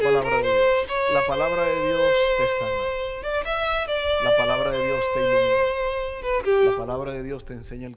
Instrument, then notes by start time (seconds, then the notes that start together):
violin
0.00 G#4
0.23 A#4
0.42 C5
0.88 C#5
1.30 C5
3.22 D5
3.45 E5
3.87 D5
4.72 C5
6.22 B4
6.44 G4